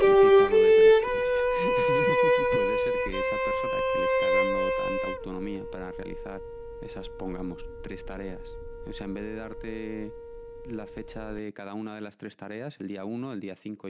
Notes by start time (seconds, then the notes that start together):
0.00 G4
0.51 A4
1.03 B4
3.11 C5
5.17 A#4